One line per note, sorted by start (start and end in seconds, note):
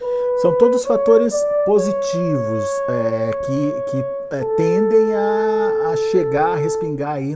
0.00 0.84 B4
0.84 1.28 C#5
1.31 1.75 D5
1.75 4.39 C#5
4.39 7.03 A4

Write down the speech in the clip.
São todos fatores positivos é, que, que é, tendem a, a chegar, a respingar aí